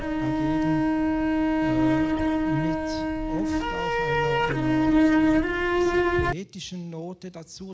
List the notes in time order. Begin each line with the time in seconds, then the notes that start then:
0.00 D#4
3.60 A#4
4.52 D#4
5.42 F4